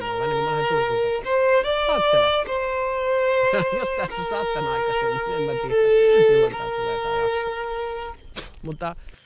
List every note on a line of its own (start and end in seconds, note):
0.00 1.22 A#4
1.24 1.64 C5
1.64 2.45 D5
2.46 4.08 C5
4.09 5.69 A#4
5.69 6.50 A4
6.52 8.14 A#4